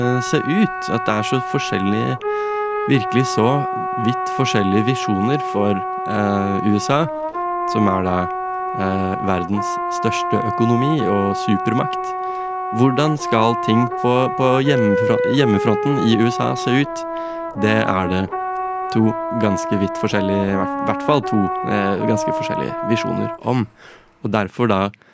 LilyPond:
\new Staff \with { instrumentName = "trombone" } { \time 4/4 \tempo 4 = 82 fis'2. gis'4 | fis'1~ | fis'4. dis'8 f'4 fis'4~ | fis'4 f'2 fis'4~ |
fis'2 f'4 fis'4 | b'4 gis'4 fis'4 e'4 | cis'4 fis'4 e'4. dis'8 | cis'4 fis'4 dis'4 e'4 | }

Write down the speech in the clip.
se ut. At det er så forskjellige Virkelig så vidt forskjellige visjoner for USA, som er da eh, verdens største økonomi og supermakt. Hvordan skal ting på, på hjemmefronten, hjemmefronten i USA se ut? Det er det to ganske vidt forskjellige, i hvert- fall to eh, ganske forskjellige visjoner om. Og derfor da